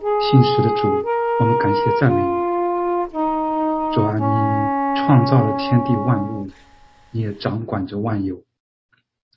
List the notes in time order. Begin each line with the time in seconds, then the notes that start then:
0.00 G#4
1.03 A#4
2.03 F4
3.10 D#4
4.14 C#4